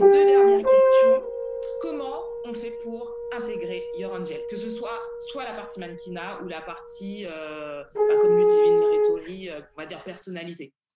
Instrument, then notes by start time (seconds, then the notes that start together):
horn
0.00 G4
0.63 C5
1.23 A#4
7.95 G#4